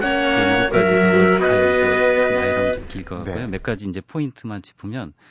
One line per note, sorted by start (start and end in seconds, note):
0.00 0.72 A#3
0.00 0.68 C#4
0.00 0.71 C#5
0.00 0.69 F#5
0.68 2.75 F#4
0.68 1.40 A#4
0.68 1.40 E5
0.75 1.38 F#3
1.38 2.76 B3
1.38 2.78 B4
1.38 2.78 D#5